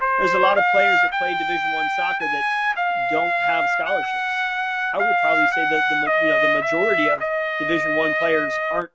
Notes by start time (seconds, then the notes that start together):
0.00 C5
0.55 F5
1.11 G5
2.19 G#5
2.76 F5
3.85 F#5
4.98 F5
5.51 F#5
6.06 D#5
6.62 E5
7.20 D#5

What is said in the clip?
there's a lot of players that play Division One soccer that don't have scholarships. I would probably say that the you know the majority of Division One players aren't